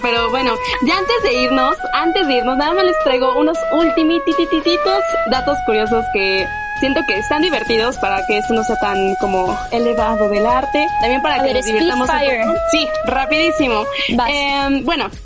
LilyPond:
\new Staff \with { instrumentName = "flute" } { \time 4/4 \tempo 4 = 136 b'2 cis''4 dis''4 | fis''2 dis''4 b'4 | e''4 cis''4. d''8 e''4 | fis''2 gis''2~ |
gis''2 fis''2~ | fis''2 dis''2 | gis''4. fis''8 gis''2 | e''4 dis''8 e''16 fis''16 dis''4 cis''4 | }